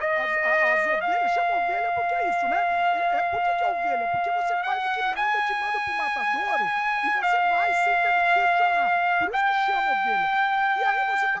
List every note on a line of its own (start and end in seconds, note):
0.00 1.01 D#5
1.01 4.63 F5
4.63 5.14 F#5
5.15 7.22 G#5
7.22 9.29 F5
9.32 11.38 G5